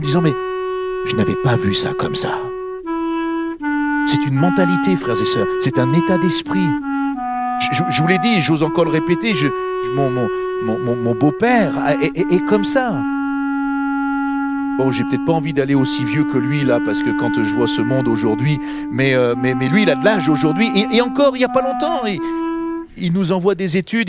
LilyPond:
\new Staff \with { instrumentName = "clarinet" } { \time 4/4 \tempo 4 = 84 fis'1 | e'4 d'4 cis'4 fis'4 | e'4 d'8 cis'8 b2 | e'4 fis'2. |
cis'4 d'4 cis'2~ | cis'2 d'2~ | d'2. c'4~ | c'2 b4 e'4 | }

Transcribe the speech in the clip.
disant mais je n'avais pas vu ça comme ça. C'est une mentalité, frères et sœurs, c'est un état d'esprit. Je, vous l'ai dit, j'ose encore le répéter, mon, mon, mon, beau-père est comme ça. Bon, j'ai peut-être pas envie d'aller aussi vieux que lui là, parce que quand je vois ce monde aujourd'hui, mais, euh, mais, mais lui, il a de l'âge aujourd'hui, et, encore, il n'y a pas longtemps, il, il, nous envoie des études,